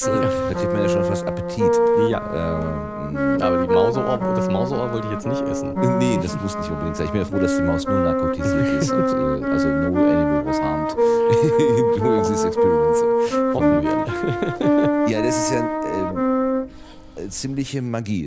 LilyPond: \new Staff \with { instrumentName = "bassoon" } { \time 4/4 \tempo 4 = 115 c'4 f2 ais4 | gis2 cis'8 c'8 ais8 gis8 | fis4 gis4 cis4 fis4 | gis2 cis'4 c'4 |
cis'4 c'4 cis'4 d'4 | dis'4 ais2 a4 | ais4. c'8 d'8 dis'8 f'4 | d'4 dis'2 c'4 | }